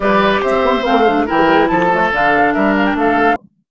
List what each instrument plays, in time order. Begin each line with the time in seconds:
0.00 bassoon G3, clarinet G4, oboe B4, flute D5
0.41 bassoon C4, oboe C5, flute E5
0.83 bassoon A3, clarinet C4, flute F5
1.07 clarinet D4
1.26 bassoon E3, clarinet E4, oboe A#4, flute G5
1.67 bassoon F3, oboe A4, flute A5
1.90 clarinet A3
2.11 bassoon D3, clarinet D4, flute F5
2.53 bassoon G3, oboe A#4, flute E5
2.76 flute F5
2.85 flute G5
2.94 bassoon A3, oboe A4, flute F5